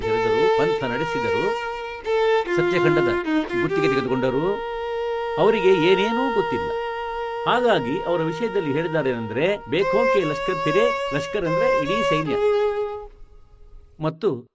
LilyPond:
\new Staff \with { instrumentName = "violin" } { \time 4/4 \tempo 4 = 147 a'2 ais'2~ | ais'4 a'4 f'2 | dis'8 f'8 g'4 ais'2~ | ais'1~ |
ais'1~ | ais'1 | c''4 cis''2. | c''4 cis''4 gis'2 | }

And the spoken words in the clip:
ತೆರೆದರು, ಪಂಥ ನಡೆಸಿದರು, ಸತ್ಯಖಂಡದ ಗುತ್ತಿಗೆ ತೆಗೆದುಕೊಂಡರು, ಅವರಿಗೆ ಏನೇನೂ ಗೊತ್ತಿಲ್ಲ. ಹಾಗಾಗಿ ಅವರ ವಿಷಯದಲ್ಲಿ ಹೇಳಿದ್ದಾರೇನೆಂದರೆ, ಬೇಖೋಕೆ ಲಷ್ಕರ್ ಫಿರೆ, ಲಷ್ಕರ್ ಅಂದ್ರೆ ಇಡೀ ಸೈನ್ಯ. ಮತ್ತು